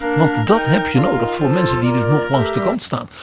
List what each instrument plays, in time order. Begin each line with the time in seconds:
0.00 bassoon A#3, clarinet D4, oboe A#4, flute F5
0.44 bassoon D#3, clarinet D#4, flute G5
0.93 bassoon D3, clarinet F4, flute F5
1.16 bassoon D#3
1.38 bassoon F3, oboe A4, flute C5
1.82 bassoon A#3, oboe A#4, flute D5
2.30 bassoon A3, clarinet G4, flute E5
2.55 bassoon G3